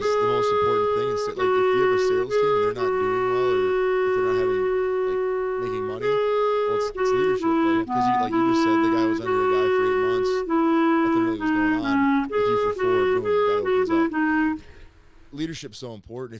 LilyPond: \new Staff \with { instrumentName = "clarinet" } { \time 4/4 \tempo 4 = 132 gis'2. fis'4~ | fis'4 gis'4 fis'2~ | fis'1~ | fis'4~ fis'16 gis'2 fis'8.~ |
fis'16 e'4 b4 e'4.~ e'16~ | e'16 fis'2~ fis'8. e'4~ | e'4 dis'4 cis'4 gis'4 | fis'4 gis'4 fis'8 e'8 dis'4 | }